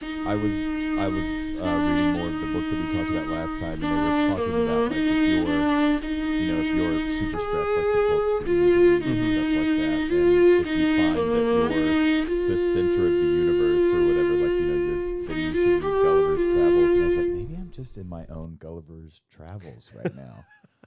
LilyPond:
\new Staff \with { instrumentName = "viola" } { \time 4/4 \tempo 4 = 110 dis'2. d'4 | dis'2. d'4 | ais4 dis'4 d'4 dis'4~ | dis'4. gis'2 f'8~ |
f'8 dis'2 f'4 dis'8~ | dis'8 ais4 dis'4 f'4.~ | f'1 | dis'8 f'8 g'4 f'2 | }